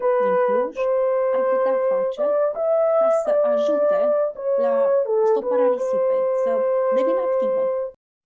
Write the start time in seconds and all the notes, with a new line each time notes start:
0.00 B4
0.75 C5
2.17 D5
2.55 E5
3.25 D5
4.35 C#5
5.05 A4
5.42 B4
5.77 C5